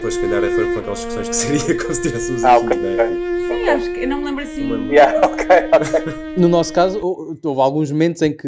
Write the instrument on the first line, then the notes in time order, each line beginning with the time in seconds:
viola
0.00 F4
0.82 A#3
1.71 F4
4.38 D#4